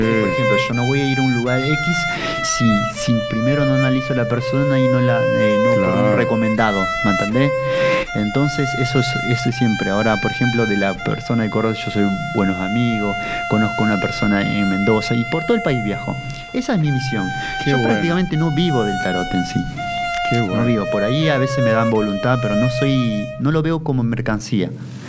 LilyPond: \new Staff \with { instrumentName = "violin" } { \time 4/4 \tempo 4 = 82 c''4 g''4 f''4 e''4 | d''2 c''2~ | c''4 e''4 c''4 f''4~ | f''4 g''2 f''4~ |
f''1~ | f''2. g''4~ | g''4 fis''2 f''4 | dis''4 cis''4 dis''2 | }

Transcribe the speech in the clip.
Por ejemplo, yo no voy a ir a un lugar X si, si primero no analizo a la persona y no la eh, no por Claro. un recomendado, ¿me entendés? Entonces, eso es, eso es siempre. Ahora, por ejemplo, de la persona de Córdoba, yo soy buenos amigos, conozco una persona en Mendoza y por todo el país viajo. Esa es mi misión. Qué yo bueno. prácticamente no vivo del tarot en sí. Qué bueno. No vivo. Por ahí a veces me dan voluntad, pero no soy, no lo veo como mercancía.